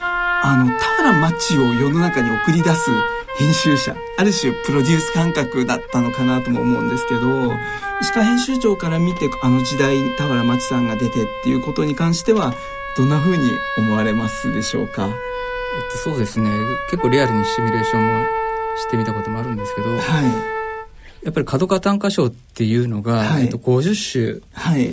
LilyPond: \new Staff \with { instrumentName = "oboe" } { \time 4/4 \tempo 4 = 92 f'4 a'4 ais'4 gis'4 | ais'4 c''4 ais'2~ | ais'4 c''4 ais'4. gis'8 | g'4 c''2.~ |
c''2. cis''4~ | cis''2. b'4~ | b'4 cis''4 a'2~ | a'2 b'4 a'4 | }